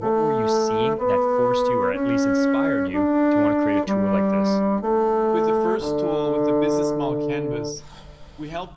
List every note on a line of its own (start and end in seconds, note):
0.00 0.97 A3
0.98 1.93 B3
1.93 2.89 C#4
2.92 3.86 D4
3.86 4.81 G3
4.81 5.78 A3
5.80 7.74 D3